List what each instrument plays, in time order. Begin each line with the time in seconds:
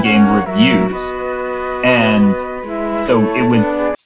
0.00 clarinet C#4, flute C#5 F#5
0.06 cello A#3
0.45 cello F#3, clarinet F#4, flute A#4 E5
0.90 cello B3, flute B4 D#5
2.62 cello G#3, clarinet E4, flute E5
3.07 cello A3, flute A4 C#5
3.50 cello B3, clarinet D4, flute D5
3.74 flute G#4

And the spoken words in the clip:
game reviews. And so it was,